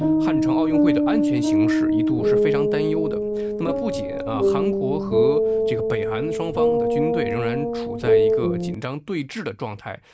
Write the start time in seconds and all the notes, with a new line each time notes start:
0.00 D#4
0.71 D4
1.42 D#4
2.18 G#3
3.65 C#4
4.38 G3
5.10 A3
6.55 A#3
8.04 A3
8.41 F3